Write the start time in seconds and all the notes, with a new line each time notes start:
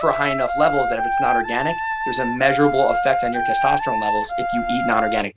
0.00 E5
0.47 F5
0.96 G5
1.42 A5
2.39 F5
3.33 G5
3.78 A5
4.28 F5